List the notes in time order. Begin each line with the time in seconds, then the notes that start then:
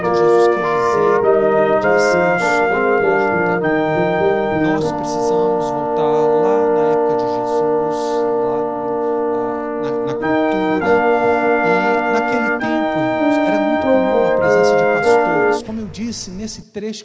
0.00 A#3 F4 D5
0.60 F4 A#4
0.91 G#3
1.21 G3 D#4 D#5
1.80 G#3 C5 F5
2.11 F3
2.39 A#3 D4 A#4
2.70 G#3 C4
3.01 G3 D4
3.32 F3
3.60 D#3 D#4 G5
3.95 F3
4.19 G3
4.51 D#3
4.81 A#3 D4 F5
10.20 D#4 G5
10.80 A#3 D4 F5
12.59 D#4 G5
13.18 D4
13.82 C4 C5
14.11 A#3
14.40 G#3 F5
15.03 A#3 D4 A#4
15.32 G#4